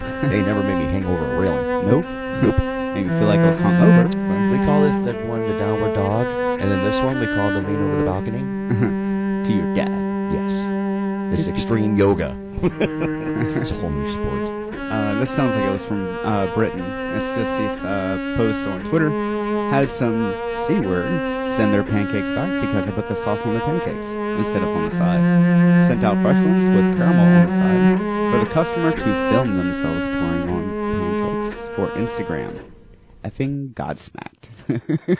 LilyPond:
\new Staff \with { instrumentName = "cello" } { \time 4/4 \tempo 4 = 59 c'4 b4 c'4 e8 f8 | g4 a4 b8 c'8 d'8 d8 | g1~ | g8 dis4 gis4 cis'8 c'8 ais8~ |
ais8 c'4 cis'4 gis4 ais8~ | ais8 c'4 cis'4 ais4 gis8~ | gis8 f4 fis4 f8 fis8 gis8 | ais8 c'8 cis'4 gis4 ais4 | }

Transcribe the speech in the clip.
they never made me hang over a railing. Nope. Nope. Made me feel like I was hung over. but- We call this the one the downward dog, and then this one we call the lean over the balcony. to your death. Yes, This extreme yoga. it's a whole new sport. Uh, this sounds like it was from uh, Britain. It's just this uh, post on Twitter had some c word send their pancakes back because I put the sauce on the pancakes instead of on the side. Sent out fresh ones with caramel on the side for the customer to film themselves pouring on the pancakes for Instagram. Effing godsmacked.